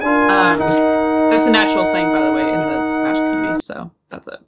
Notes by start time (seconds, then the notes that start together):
0.00 D4 F4 A#4 G#5
0.58 D#4 F#5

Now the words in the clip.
Um, that's a natural saying, by the way, in the Smash community. So that's it.